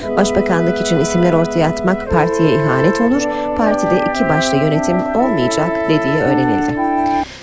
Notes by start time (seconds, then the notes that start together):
0.00 G#3 B3 B4 E5
2.06 A3 E4 A4 C5
3.12 B3 D4 D5
3.62 G4
4.13 C4 E5
4.69 D4
5.17 C#4 E4 A4
6.19 D4 F#5
6.72 E4 G5